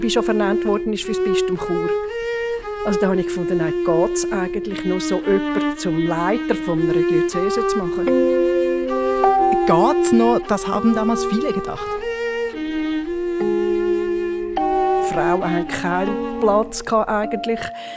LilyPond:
\new Staff \with { instrumentName = "viola" } { \time 4/4 \tempo 4 = 115 f'2 fis'4 gis'4 | ais'4 gis'4 f'2~ | f'4 dis'4 d'4 dis'4~ | dis'4 f'4 g'4 f'4~ |
f'4 g'4 f'2 | g'2~ g'8 gis'8 ais'4 | dis'4 f'2. | fis'4 f'8 dis'8 cis'2 | }